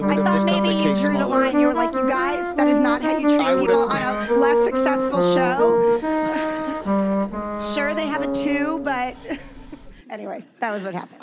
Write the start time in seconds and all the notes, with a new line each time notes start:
0.00 G3
1.30 C4
1.51 D4
1.73 E4
1.92 C4
2.13 F4
2.55 D4
3.02 D#4
3.21 D4
3.43 C4
3.65 A#3
3.86 G#3
4.27 A#3
4.69 C4
5.13 F3
5.56 A#3
6.01 D#4
6.84 G3
7.31 G#3
8.12 C#3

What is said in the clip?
would I have thought just cut maybe the you cake drew the line. You were like, you guys, that is not how you treat people on a less successful show. Sure, they have a two, but anyway, that was what happened.